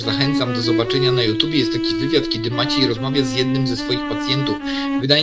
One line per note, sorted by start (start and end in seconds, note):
0.02 0.43 C#4
0.43 0.63 B3
0.63 0.84 E4
0.84 1.24 F#4
1.24 2.50 E4
2.50 2.92 D4
2.95 3.76 C4
3.76 4.59 D4
4.59 5.01 C#4